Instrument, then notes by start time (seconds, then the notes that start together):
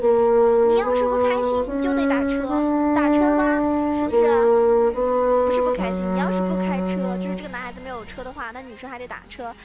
bassoon
0.00 A#3
0.82 B3
1.66 C#4
2.47 D4
4.10 A#3
4.93 B3
5.77 F#3